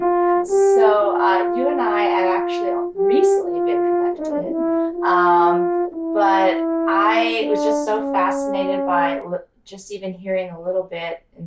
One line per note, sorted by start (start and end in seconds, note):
0.00 0.47 F4
0.48 0.97 G4
1.01 2.95 F4
2.95 3.42 G4
3.42 4.16 F4
4.18 4.30 D#4
4.30 4.42 D4
4.45 4.93 E4
4.93 5.91 F4
5.92 7.39 E4
7.39 7.88 D4
7.88 9.21 C#4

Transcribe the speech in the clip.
Yeah. So uh, you and I have actually recently been connected, um, but I was just so fascinated by li- just even hearing a little bit in